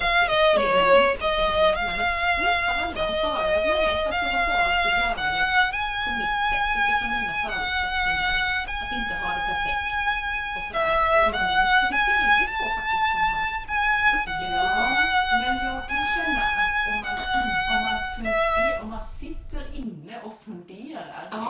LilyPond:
\new Staff \with { instrumentName = "violin" } { \time 4/4 \tempo 4 = 102 f''8 dis''8 cis''4 dis''4 f''4~ | f''4 dis''2 f''4~ | f''8. fis''4 gis''2~ gis''16~ | gis''8. fis''2 gis''4~ gis''16~ |
gis''2~ gis''16 e''4 fis''8.~ | fis''16 gis''4 a''2 gis''8.~ | gis''16 fis''2~ fis''8. gis''4~ | gis''4 fis''2 e''4 | }